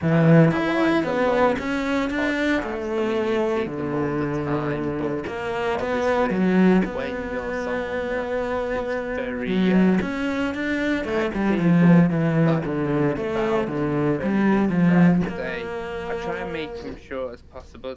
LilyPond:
\new Staff \with { instrumentName = "cello" } { \time 4/4 \tempo 4 = 114 e4 e'4 b4 cis'4 | d'4 a2 d4~ | d2 ais4 b4 | fis4 b2.~ |
b2 fis4 cis'4 | d'4 a8 g8 f4 e4 | d4 a4 d4 g4 | f4 ais2. | }